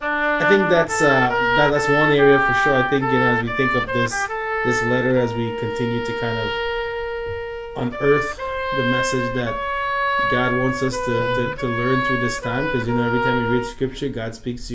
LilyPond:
\new Staff \with { instrumentName = "oboe" } { \time 4/4 \tempo 4 = 140 d'2 a'4 ais'4 | a'4 g'2 a'4 | d''4 c''8 g'8 a'2 | ais'1~ |
ais'2~ ais'8 d''4 c''8~ | c''2 cis''2~ | cis''4. b'4. cis''4~ | cis''4 b'4 ais'2 | }